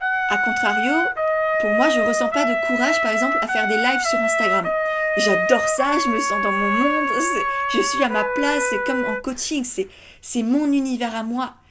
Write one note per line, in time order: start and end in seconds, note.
0.00 1.15 F#5
1.16 2.31 D#5
2.31 3.47 E5
3.47 4.04 F#5
4.04 4.62 E5
4.64 5.78 D#5
5.78 8.09 C#5
8.09 9.24 B4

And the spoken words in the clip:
A contrario, pour moi, je ressens pas de courage, par exemple, à faire des lives sur Instagram. J'adore ça, je me sens dans mon monde, je suis à ma place, c'est comme en coaching, c'est, c'est mon univers à moi.